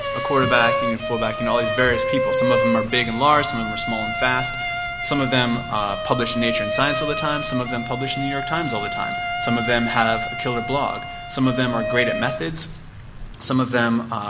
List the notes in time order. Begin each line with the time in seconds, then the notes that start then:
0.00 C#5
0.99 D#5
1.90 C5
2.89 F5
5.73 D#5
7.65 F5
11.43 D#5